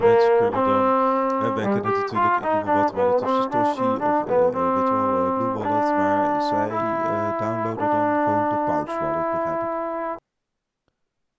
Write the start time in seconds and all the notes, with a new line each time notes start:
0.00 A#3
0.54 C4
1.62 G3
1.84 G4
2.15 F4
2.43 D#4
2.65 D4
2.95 B3
3.23 C4
3.50 D4
3.75 C4
3.99 D4
4.28 B3
4.52 C4
5.63 D4
6.69 E4
7.79 D4
8.86 E4